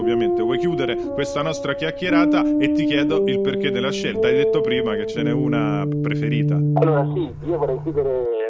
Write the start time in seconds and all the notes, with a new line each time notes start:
0.00 F4
1.03 C#4
2.07 D4
3.08 G3
4.13 A3
5.15 D3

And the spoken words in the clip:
ovviamente, vuoi chiudere questa nostra chiacchierata e ti chiedo il perché della scelta. Hai detto prima che ce n'è una preferita. Allora sì, io vorrei chiudere